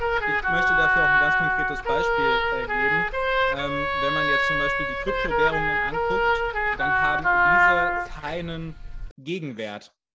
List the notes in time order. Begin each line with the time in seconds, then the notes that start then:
0.00 A#4
0.20 G#4
0.42 F#4
1.85 A#4
2.68 G#4
3.12 C5
3.57 C#5
5.06 C5
5.30 A#4
5.51 G#4
5.92 A#4
6.54 G#4
6.78 F#4
7.23 F4